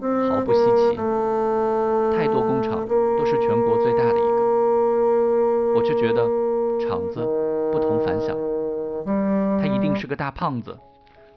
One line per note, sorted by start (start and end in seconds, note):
0.00 0.46 C4
0.46 0.94 A#3
0.96 2.87 A3
2.87 7.15 A#3
7.15 9.04 D#3
9.04 10.00 G3